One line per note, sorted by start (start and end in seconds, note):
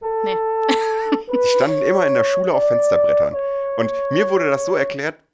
0.01 1.26 A4
1.27 1.66 B4
1.66 2.49 C#5
2.52 3.32 D5
3.32 4.98 C#5